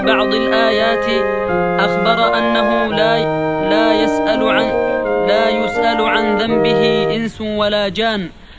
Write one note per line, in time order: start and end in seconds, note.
0.00 0.71 C4
0.00 0.75 G4
0.00 2.18 C5
0.00 1.46 D#5
0.75 1.09 G#3
0.75 2.18 G#4
1.09 1.44 G3
1.47 2.18 F3
1.47 2.34 F5
2.18 2.89 A#3
2.18 2.89 F4
2.18 2.88 D5
2.34 2.88 G#5
2.88 3.60 D#3
2.88 5.73 D#4
2.88 4.31 A#4
2.88 5.04 G5
3.60 3.96 D#4
3.97 4.31 D4
4.31 4.67 C4
4.31 5.75 C5
4.70 5.02 A#3
5.02 5.73 G#3
5.02 6.47 F5
5.73 6.44 A#3
5.73 6.45 D4
5.73 6.10 A#4
6.10 6.46 G#4
6.46 7.17 D#3
6.46 7.18 A#3
6.46 7.19 G4
6.46 7.20 D#5